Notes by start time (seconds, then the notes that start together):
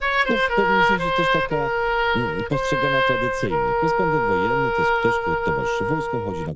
0.00 C#5
0.25 C5
0.49 A#4
0.98 C5
1.50 A#4
2.50 C5
3.50 A#4